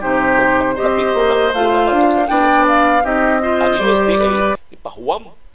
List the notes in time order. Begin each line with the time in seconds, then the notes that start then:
0.00 C3 D#4 G4 C5
0.75 C4 G4 C5 D#5
1.14 A#3
1.53 A3 F4 F5
1.90 D4
2.26 B3 D4 D5 G5
2.67 F5
3.02 C4 D#4 G4 D#5
3.41 F4 C5
3.79 G3 G4 D5
4.18 B4